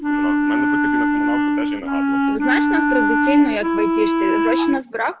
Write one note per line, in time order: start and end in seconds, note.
0.00 1.80 D4
1.82 2.37 C#4
2.37 3.57 D4
3.59 4.79 E4